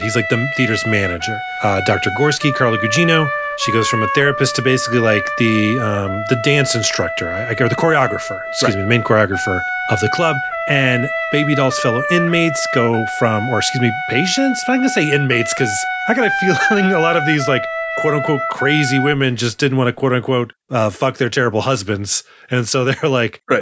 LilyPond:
\new Staff \with { instrumentName = "trumpet" } { \time 4/4 \tempo 4 = 100 e''2 fis''2 | d''2 cis''4 d''4~ | d''2 e''2~ | e''2.~ e''8 fis''8~ |
fis''4. e''2 d''8~ | d''8 e''4 fis''2~ fis''8~ | fis''4. e''8 fis''4 g''4 | fis''4 e''2 fis''4 | }